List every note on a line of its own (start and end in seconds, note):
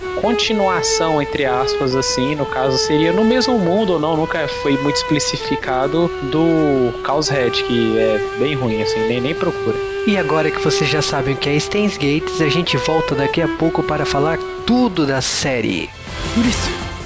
0.00 0.23 F#4
0.23 0.46 G#4
0.46 1.39 A4
1.43 1.90 G#4
1.90 2.35 B4
2.35 4.21 A4
4.21 5.38 B4
5.38 5.61 A4
5.64 7.24 F#4
7.24 8.65 G4
8.67 9.13 A4
9.13 12.18 G4
12.18 12.65 F#4
12.66 13.12 B4
13.12 13.36 A4
13.36 13.60 E4
13.61 15.01 F#4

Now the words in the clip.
continuação, entre aspas, assim, no caso, seria no mesmo mundo ou não, nunca foi muito especificado do Chaos Head, que é bem ruim, assim, nem, nem procura. E agora que vocês já sabem o que é Stains Gates, a gente volta daqui a pouco para falar tudo da série.